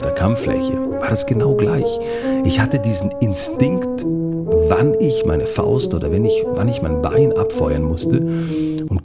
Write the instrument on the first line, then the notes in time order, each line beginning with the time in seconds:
tuba
0.00 C#4
0.46 C4
0.91 C#4
1.33 G#3
1.80 A#3
2.22 C4
2.66 C#4
3.56 B3
4.01 E3
4.46 A3
5.56 G#3
5.81 F#3
6.03 G#3
6.22 A3
6.44 B3
6.64 C#4
6.86 B3
7.11 A3
7.53 B3
8.02 E3
8.46 D#3